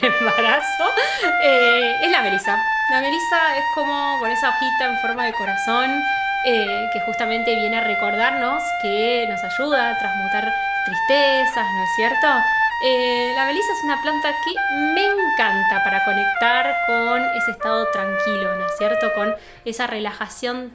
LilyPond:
\new Staff \with { instrumentName = "trumpet" } { \time 4/4 \tempo 4 = 99 d''4 g''4 f''4 g''4 | a''4 ais''2 a''4 | g''8 a''16 ais''16 g''2 f''4~ | f''1 |
g''2 a''4 ais''4 | a''4 ais''2. | g''4 a''4 g''4 f''4~ | f''4 d''2 dis''4 | }